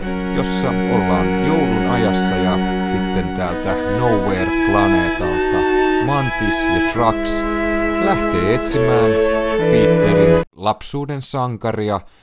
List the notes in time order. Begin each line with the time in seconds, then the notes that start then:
0.00 F#3 C#4 A#4 F#5
3.48 B3 D#4 B4
4.35 E4 G#5
5.19 D#4 F#4 A5
6.08 E4 G#5
6.95 G#3 E5
8.71 A3 A4 C#5
9.58 E3 D4 B4
10.00 G#4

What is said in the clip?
jossa ollaan joulun ajassa ja sitten täältä Nowhere-planeetalta Mantis ja Trax lähtee etsimään Peterin lapsuuden sankaria